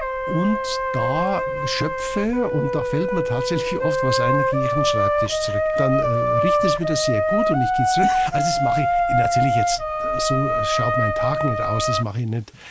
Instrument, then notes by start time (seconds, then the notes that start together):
flute
0.00 C5
2.31 B4
3.80 C5
4.52 D5
5.28 D#5
6.03 D5
6.80 D#5
7.53 F#5
8.31 F5
9.78 D#5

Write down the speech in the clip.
Und da schöpfe und da fällt mir tatsächlich oft was ein, dann gehe ich an den Schreibtisch zurück. Dann äh, riecht es wieder sehr gut und ich gehe zurück. Also das mache ich natürlich jetzt, so schaut mein Tag nicht aus, das mache ich nicht